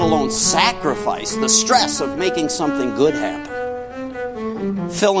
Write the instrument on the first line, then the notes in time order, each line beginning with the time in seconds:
double bass
0.00 A3
0.42 F#3
0.86 G#3
1.31 A3
1.77 D4
1.95 C#4
2.17 B3
2.61 C#4
3.05 D4
3.48 B3
3.91 C4
4.13 B3
4.34 A3
4.58 G3
4.77 F3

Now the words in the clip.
alone sacrifice, the stress of making something good happen. Fill